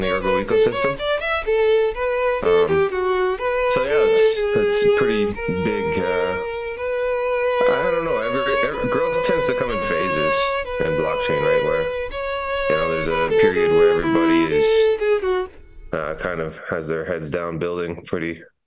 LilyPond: \new Staff \with { instrumentName = "violin" } { \time 4/4 \tempo 4 = 124 cis''8 b'8 a'8 cis''8 d''8 e''8 a'4 | b'4 a'8 g'8 fis'4 b'4 | a'4 gis'2 ais'4~ | ais'2 b'2~ |
b'4 cis''4 b'2 | cis''2 b'2~ | b'4 cis''2 b'8 a'8 | gis'4 e'4 a'4 gis'8 fis'8 | }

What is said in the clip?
the Ergo ecosystem. Um, so yeah, it's it's pretty big. Uh, I don't know. Every, every growth tends to come in phases in blockchain, right? Where you know there's a period where everybody is uh, kind of has their heads down, building pretty